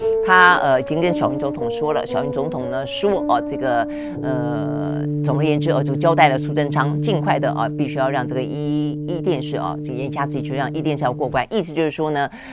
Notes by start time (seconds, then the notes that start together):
0.00 A3
0.52 C#4
1.06 D4
1.57 A#3
2.08 B3
2.60 C#4
3.12 D4
4.15 D3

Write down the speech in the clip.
他呃已经跟小英总统说了，小英总统呢说哦，这个呃总而言之哦，就交代了苏贞昌尽快的啊，必须要让这个一一电视啊，这个眼下自己就让一电视要过关，意思就是说呢，